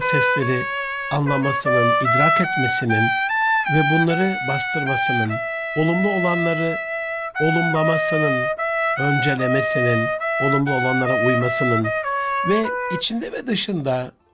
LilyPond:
\new Staff \with { instrumentName = "trumpet" } { \time 4/4 \tempo 4 = 147 b'4 cis''2 b'8 cis''8 | d''4 e''4 fis''4 g''4 | a''4 g''4 fis''2 | g''4 e''2.~ |
e''2 fis''4 dis''4~ | dis''4 e''4 fis''4 dis''4~ | dis''4 e''4 fis''4 dis''4 | e''4 dis''8 cis''4. b'4 | }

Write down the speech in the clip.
sesleri anlamasının, idrak etmesinin ve bunları bastırmasının, olumlu olanları olumlamasının, öncelemesinin, olumlu olanlara uymasının ve içinde ve dışında